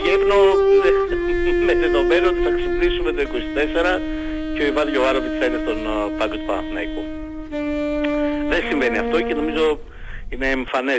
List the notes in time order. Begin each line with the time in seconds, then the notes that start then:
0.00 G4
1.07 F4
3.23 D#4
7.50 D4
8.61 A#3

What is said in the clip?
για ύπνο με δεδομένο ότι θα ξυπνήσουμε το 24 και ο Ιβάν Γιωβάροβιτς θα είναι στον α, πάγκο του Παναθηναϊκού. Δεν συμβαίνει αυτό και νομίζω είναι εμφανές